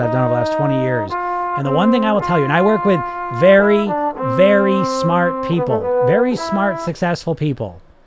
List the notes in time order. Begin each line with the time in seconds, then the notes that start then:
0.00 D#4
1.09 F4
1.63 C4
2.19 F4
3.60 E4
3.87 D4
4.17 C4
5.56 B3
5.66 A3
5.80 B3
6.36 E4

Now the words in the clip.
I've done over the last 20 years. And the one thing I will tell you, and I work with very, very smart people, very smart, successful people,